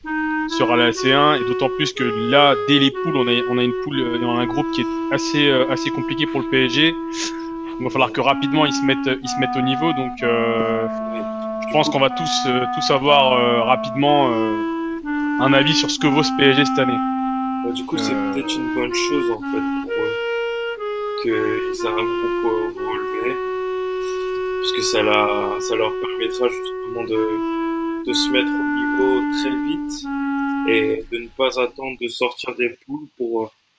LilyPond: \new Staff \with { instrumentName = "clarinet" } { \time 4/4 \tempo 4 = 62 dis'8 e'8 fis'4 gis'4 fis'4 | e'1~ | e'8 cis'4 b4 a4.~ | a8 b4 a4 e'4 d'8~ |
d'8 c'2 cis'8 dis'8 f'8 | cis'8 ais'4 gis'8 fis'8 f'4 fis'8~ | fis'1 | e'4 d'2 cis'4 | }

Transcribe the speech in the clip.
sera la C1 et d'autant plus que là, dès les poules, on a, on a une poule et on a un groupe qui est assez, euh, assez compliqué pour le PSG. il va falloir que rapidement ils se mettent, ils se mettent au niveau. Donc, je pense qu'on va tous, tous avoir rapidement un avis sur ce que vaut ce PSG cette année. du coup, c'est peut-être une bonne chose en fait pour eux qu'ils aient un groupe relevé, parce que ça, la, ça leur permettra justement de, de se mettre au niveau très vite et de ne pas attendre de sortir des poules pour,